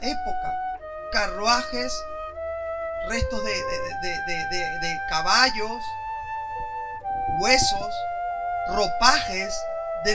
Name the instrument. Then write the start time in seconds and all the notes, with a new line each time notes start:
flute
0.00 F#5
0.79 D#5
2.33 E5
3.12 C5
3.89 G5
5.45 A5
7.02 G5
7.79 F5
9.36 E5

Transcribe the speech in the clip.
época. Carruajes, restos de, caballos, huesos, ropajes de